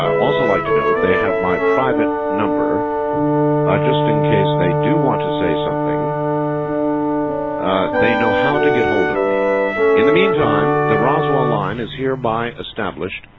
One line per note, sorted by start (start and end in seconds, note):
0.00 0.62 G#3
0.00 1.56 E4
0.00 0.63 B4
0.00 0.65 E5
0.65 0.95 A3
0.65 7.93 A4
0.65 0.95 C#5
0.95 1.24 B3
0.95 1.26 D5
1.24 1.55 C#4
1.24 1.88 E5
1.55 1.86 A3
1.55 1.87 C#4
1.88 3.11 D4
1.88 9.76 D4
1.88 7.91 F#5
3.13 6.64 D3
6.64 7.26 D4
7.27 7.89 C#4
7.91 8.53 B3
7.91 8.50 B4
7.91 8.53 G5
8.50 9.12 A3
8.50 9.12 F#4
8.50 9.15 F#5
9.12 9.74 G3
9.12 9.75 B4
9.12 10.38 E5
9.76 10.38 A3
9.76 10.36 C#4
9.76 11.61 A4
10.36 11.63 D3
10.36 11.60 F#4
10.36 11.62 D5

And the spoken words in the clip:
also like to note they have my private number, uh, just in case they do want to say something. Uh, they know how to get hold of me. In the meantime, the Roswell line is hereby established.